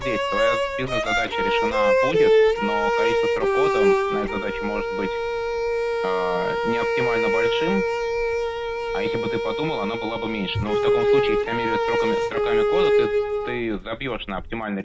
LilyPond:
\new Staff \with { instrumentName = "violin" } { \time 4/4 \tempo 4 = 141 cis''2 dis''8 f''8 ais'4 | c''4 a'4 ais'2 | g'2 ais'2~ | ais'1~ |
ais'1~ | ais'1~ | ais'4 gis'2 ais'4~ | ais'4 gis'2. | }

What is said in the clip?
здесь. Твоя бизнес-задача решена будет, но количество строк кода на эту задачу может быть э, не оптимально большим, а если бы ты подумал, она была бы меньше. Но в таком случае, если меряют строками, строками кода, ты, ты забьешь на оптимальное